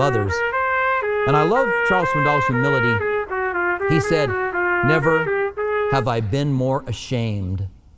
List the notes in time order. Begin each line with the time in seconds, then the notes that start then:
0.00 F#4
0.28 A#4
0.52 C5
1.02 G#4
1.55 A#4
2.01 C5
2.52 A#4
3.00 G#4
3.30 F#4
3.53 F4
3.80 G4
4.03 G#4
4.27 F#4
4.53 F4
5.02 A#4
5.26 G4
5.57 G#4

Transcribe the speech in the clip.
others. And I love Charles Swindoll's humility. He said, Never have I been more ashamed